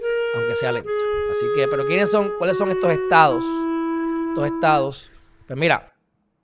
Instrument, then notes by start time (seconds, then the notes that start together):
clarinet
0.00 A#4
0.84 G#4
2.45 F#4
3.26 E4